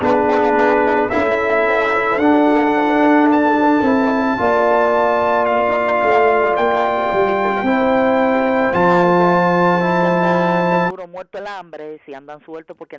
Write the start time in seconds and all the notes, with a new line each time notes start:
0.00 B3 D4 G#4 B4
1.09 C#4 E4 A4 E5
2.17 D4 F#5
3.32 A5
3.81 C4 E4
4.37 A#3 F4 D5
5.45 F5
6.02 A3
6.56 A#3 G5
7.12 G3
7.62 C4 E4 C5
8.73 F3 F4 A5
9.80 E4